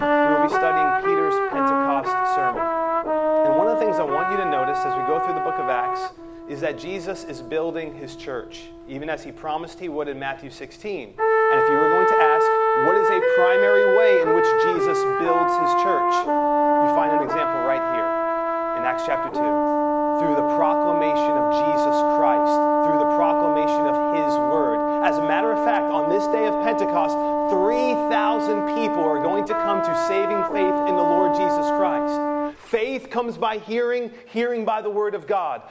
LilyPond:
\new Staff \with { instrumentName = "trombone" } { \time 4/4 \tempo 4 = 59 d'8 fis'8 g'8 cis'8 fis'8 e'8 dis'4 | fis'2 e'2~ | e'2. a'4~ | a'4 b'4 a'8 g'8 f'4 |
d'4 e'2 d'4~ | d'1~ | d'1~ | d'4 e'4 d'2 | }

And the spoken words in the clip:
we will be studying Peter's Pentecost sermon. And one of the things I want you to notice as we go through the book of Acts is that Jesus is building his church, even as he promised he would in Matthew 16. And if you were going to ask, what is a primary way in which Jesus builds his church? You find an example right here in Acts chapter 2 through the proclamation of Jesus Christ, through the proclamation of His Word. As a matter of fact, on this day of Pentecost, 3,000 people are going to come to saving faith in the Lord Jesus Christ. Faith comes by hearing, hearing by the Word of God.